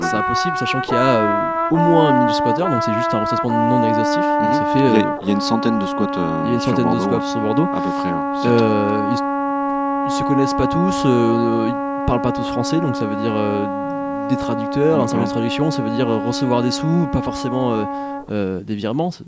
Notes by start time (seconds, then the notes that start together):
0.01 F#4
0.90 E4
1.74 D4
2.63 E4
3.47 D4
5.22 C#4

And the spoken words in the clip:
C'est impossible, sachant qu'il y a euh, au moins 1000 squatteurs, donc c'est juste un recensement non exhaustif. Mhm. ça fait, Il y, a, euh, il y a une centaine de squats. il y a une centaine de squats ouais, sur Bordeaux. à peu près. C'est ils, ils se connaissent pas tous, ils parlent pas tous français, donc ça veut dire des traducteurs, un D'accord. service de traduction, ça veut dire recevoir des sous, pas forcément euh, des virements,